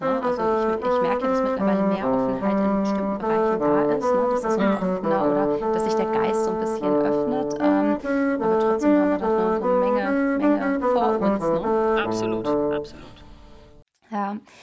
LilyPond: \new Staff \with { instrumentName = "bassoon" } { \time 4/4 \tempo 4 = 150 c'8 b8 a4 b4 c'4 | g4 c4 g2 | a4 d4 b4 a8 g8 | fis8 e8 d4 a2~ |
a4 d2 d'4 | cis'4 a4 d'4 a4 | b4 cis'4 d'8 cis'8 b8 a8 | g8 e8 a4 a,4 d4 | }